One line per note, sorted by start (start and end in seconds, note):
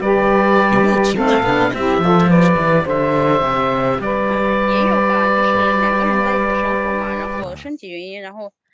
0.00 1.14 G3
0.00 1.15 G4
0.00 1.13 B4
0.00 1.15 D5
1.13 1.42 A3
1.13 1.43 C4
1.13 1.71 A4
1.13 1.74 F5
1.42 1.71 B3
1.42 1.74 D4
1.73 1.98 C4
1.73 2.02 E4
1.73 2.03 G4
1.73 2.30 E5
1.98 2.55 F3
1.98 2.30 F4
1.98 2.27 A4
2.27 7.44 G4
2.27 2.84 B4
2.27 2.87 D5
2.56 2.85 E3
2.84 3.41 D3
2.84 3.98 C5
2.84 4.01 E5
3.41 3.98 C3
3.99 7.42 G3
3.99 7.44 B4
3.99 7.44 D5